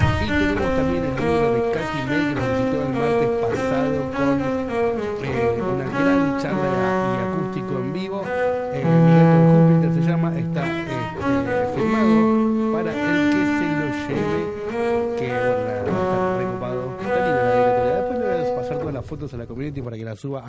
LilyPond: \new Staff \with { instrumentName = "double bass" } { \time 4/4 \tempo 4 = 102 dis'8 d'8 c'4 ais4 dis'8 d'8 | c'4 ais4 c'4 cis'8 c'8 | ais8 gis8 ais8 fis8 cis'4 fis4~ | fis2 b4 e4~ |
e2 e'8 dis'8 cis'8 b8 | a2 d'2 | gis4 ais4 b4 fis4~ | fis4 b2. | }